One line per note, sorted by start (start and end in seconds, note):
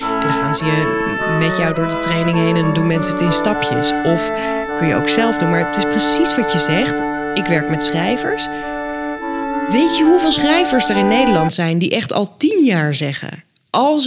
0.00 0.58 A2
0.00 0.57 C#4
0.00 0.59 E4
0.00 0.57 A4
0.57 1.17 A3
0.57 1.16 E4
0.57 1.72 A4
0.57 1.15 C#5
1.16 1.46 G#3
1.16 1.74 F#4
1.16 1.74 D#5
1.46 1.76 F#3
1.72 2.90 E4
1.72 2.31 B4
1.72 2.32 E5
1.79 2.32 G#3
2.32 2.60 A3
2.32 10.91 A4
2.32 2.90 C#5
2.60 2.89 G3
2.91 3.22 F#3
2.91 4.36 D4
2.91 3.49 D5
3.23 3.49 E3
3.49 4.05 D3
3.49 4.07 F#5
4.05 4.63 A3
4.05 4.65 E5
4.36 4.64 C#4
4.64 8.59 D3
4.64 9.16 D4
4.64 9.18 F#5
8.60 9.18 D4
9.17 10.30 C#4
9.17 9.46 E4
9.17 10.04 A5
9.47 9.76 D4
9.76 10.34 E4
10.04 10.33 G5
10.30 10.89 D4
10.30 11.49 D4
10.30 10.92 F#5
10.91 11.49 B3
10.91 11.49 B4
10.91 11.49 G5